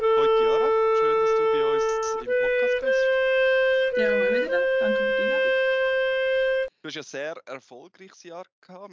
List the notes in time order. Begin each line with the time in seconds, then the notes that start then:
0.00 A4
2.26 B4
2.82 C5
3.92 B4
4.47 C5